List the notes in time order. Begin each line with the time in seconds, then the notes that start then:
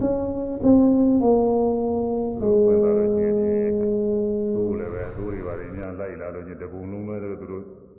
0.00 C#4
0.63 C4
1.20 A#3
2.40 G#3